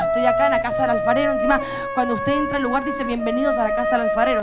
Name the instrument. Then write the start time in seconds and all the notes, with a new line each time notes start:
flute
0.00 E5
0.66 D#5
1.58 C#5
3.17 D#5